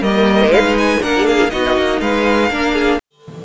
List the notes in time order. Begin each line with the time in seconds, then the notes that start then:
0.00 G3 A#3 A#4 D#5
0.47 G#3 D#4 B4 F5
0.77 G#5
1.00 A#3 D4 A#4 F#5
1.26 G#4 F5
1.49 B3 D#4 F#4 D#5
1.77 A#3
2.00 G#3 B4 F5
2.49 A#3 D4 A#4
2.73 G#4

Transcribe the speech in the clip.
Usted es indigno.